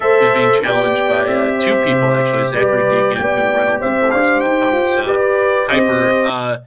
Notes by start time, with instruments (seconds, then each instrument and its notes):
0.00 tuba A3, trombone A4, horn C5, trumpet E5
0.62 tuba B3, trombone G4, horn D5, trumpet G5
1.26 tuba C4, trumpet E5
1.57 horn C5
1.88 tuba C3
2.51 tuba G3, horn B4, trumpet D5
3.15 tuba B3, horn D5, trumpet G5
3.80 tuba C4, horn C5, trumpet E5
4.10 tuba D4, trumpet F5
4.40 tuba D#4, trumpet G5
4.72 tuba F4
5.04 tuba G4, horn B4, trumpet D5
5.67 tuba C4, horn C5, trumpet D#5